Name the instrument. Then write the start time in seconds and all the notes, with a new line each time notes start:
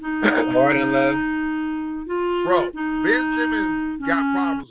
clarinet
0.00 D#4
2.06 F4
2.73 D#4
3.98 C#4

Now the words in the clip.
Harden love. Bro, Ben Simmons got problems.